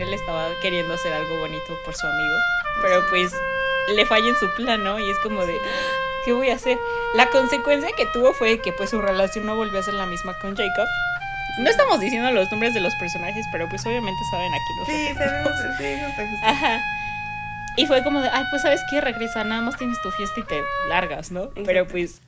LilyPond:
\new Staff \with { instrumentName = "oboe" } { \time 4/4 \tempo 4 = 91 c''2. f''4 | d''4 c''4 d''4 dis''8 d''8 | c''2 ais'2 | dis''8 cis''8 c''8 cis''8 dis''2 |
f''4 g''4 gis''2~ | gis''4 ais''2 fis''4 | gis''2. fis''4~ | fis''4 f''4 dis''4 cis''4 | }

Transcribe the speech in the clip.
él estaba queriendo hacer algo bonito por su amigo, pero pues le falla en su plan, ¿no? Y es como de, ¿qué voy a hacer? La consecuencia que tuvo fue que pues su relación no volvió a ser la misma con Jacob. No estamos diciendo los nombres de los personajes, pero pues obviamente saben aquí los Sí, sabemos, sí, justo, justo. Ajá. Y fue como de, ay, pues sabes qué, regresa, nada más tienes tu fiesta y te largas, ¿no? Pero pues